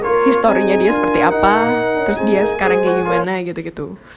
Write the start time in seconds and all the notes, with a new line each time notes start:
0.00 A#3 F4 A#4 C#5
0.45 C4 D#4 G#4 G#5
0.86 D4 F4 A#4
1.29 D#4 F#5
1.96 C#4
2.16 C4 G#4 G#5
2.40 A#3
2.60 G#3 G#4 C5
2.86 F#4
3.04 A#3 F4 C#5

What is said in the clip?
historinya dia seperti apa, terus dia sekarang kayak gimana gitu-gitu.